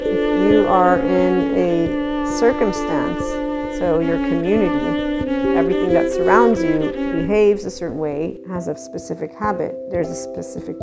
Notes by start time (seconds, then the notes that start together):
0.00 D4
0.84 C#4
1.69 D4
4.00 C#4
4.45 D4
5.26 C#4
5.71 D4
5.89 E4
6.12 F#4
6.55 E4
6.81 D4
6.94 C#4